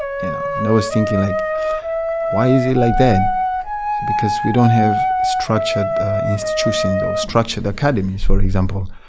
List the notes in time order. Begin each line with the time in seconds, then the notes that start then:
0.00 C#5
0.89 D#5
1.81 E5
2.72 F#5
3.64 G#5
4.54 F#5
5.45 E5
6.36 D#5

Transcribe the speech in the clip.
You know, and I was thinking like, why is it like that? Because we don't have structured uh, institutions or structured academies, for example,